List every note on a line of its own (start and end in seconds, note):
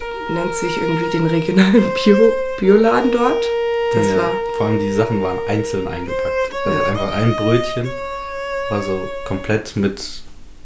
0.00 1.74 A#4
1.75 2.62 C5
2.62 6.07 A#4
6.07 6.50 C5
6.51 6.94 C#5
6.94 7.81 D#5
7.84 9.56 C#5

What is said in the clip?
nennt sich irgendwie den regionalen Bio Bioladen dort. Das Ja, war Vor allem die Sachen waren einzeln eingepackt. Also Ja. einfach ein Brötchen war so komplett mit